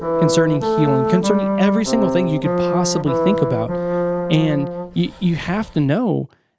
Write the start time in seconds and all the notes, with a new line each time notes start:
0.00 E3
0.60 A3
1.21 G3
1.83 C3
2.42 F3
3.04 E3
3.67 F3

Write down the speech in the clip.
concerning healing, concerning every single thing you could possibly think about. And you you have to know